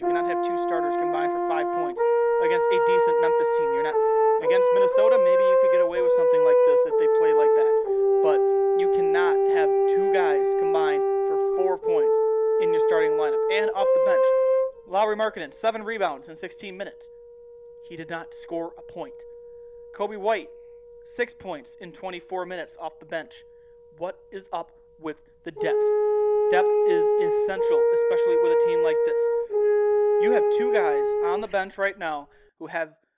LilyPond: \new Staff \with { instrumentName = "horn" } { \time 4/4 \tempo 4 = 61 f'2 ais'2 | a'8 b'8 c''4 b'4 a'4 | g'1 | a'2 c''4 ais'4~ |
ais'1~ | ais'1~ | ais'2 gis'2 | ais'2 gis'2 | }